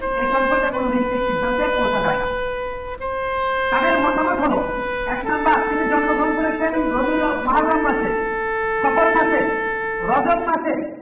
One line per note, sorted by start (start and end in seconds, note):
0.00 0.72 C5
0.72 2.97 B4
3.00 4.49 C5
4.49 5.24 B4
5.24 6.72 A4
6.72 7.47 B4
7.52 10.49 A4